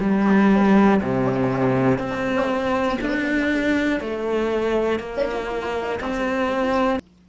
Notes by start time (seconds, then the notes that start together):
0.00 G3
1.01 C3
1.98 C4
3.00 D4
4.00 A3
5.00 A#3
6.00 C4